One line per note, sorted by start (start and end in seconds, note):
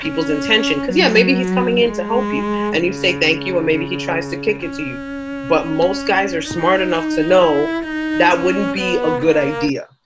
0.01 0.89 C#4
0.89 1.81 F#3
1.86 2.76 G#3
2.76 4.60 C#3
4.62 6.44 C#4
6.44 7.36 D#4
7.39 7.83 E4
7.83 8.29 D#4
8.31 8.77 C#4
8.77 9.22 B3
9.22 9.68 A#3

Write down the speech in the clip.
people's intention because yeah, maybe he's coming in to help you and you say thank you and maybe he tries to kick it to you. But most guys are smart enough to know that wouldn't be a good idea.